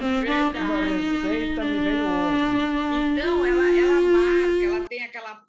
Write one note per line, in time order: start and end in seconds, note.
0.00 0.26 C4
0.26 0.53 D4
0.54 1.60 D#4
1.60 3.22 D4
3.22 4.84 F4